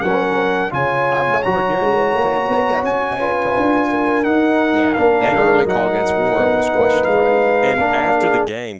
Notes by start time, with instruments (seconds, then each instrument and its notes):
0.00 tuba F#3, trombone C#4, horn A#4, trumpet F#5
0.70 tuba C#3, trombone F4, horn C#5, trumpet G#5
1.42 tuba F#3, trombone F#4, trumpet A#5
1.80 tuba G#3
2.14 tuba A#3
2.47 tuba B3
2.82 tuba C#4, trumpet G#5
3.18 trombone F4, horn B4
3.56 tuba D4
3.89 horn A#4
4.23 trombone D#4, tuba D#4, trumpet F#5
4.93 tuba A#3, trombone D4, trumpet F5
5.35 tuba G#3
5.65 tuba F#3, trombone D#4, trumpet F#5
6.37 tuba B3
6.71 tuba A#3, horn B4
7.04 tuba G#3, trumpet F5
7.77 tuba A#3, trombone D4, horn A#4
8.17 horn G#4